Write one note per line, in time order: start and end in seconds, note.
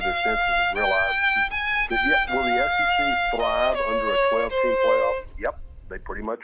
0.00 0.75 F5
0.75 1.50 G5
1.50 1.88 G#5
1.90 2.27 G5
2.27 3.39 F5
3.39 3.74 D#5
3.74 4.49 C#5
4.49 5.24 C5